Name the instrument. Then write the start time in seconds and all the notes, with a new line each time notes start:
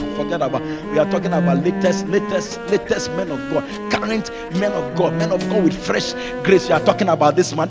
cello
0.00 G#3
0.42 D#3
0.83 G#3
1.03 G3
1.21 F3
1.65 G3
2.06 G#3
2.46 A#3
2.88 B3
3.27 C#4
3.68 G#3
4.13 A#3
4.51 B3
4.91 E3
5.33 F#3
5.78 B3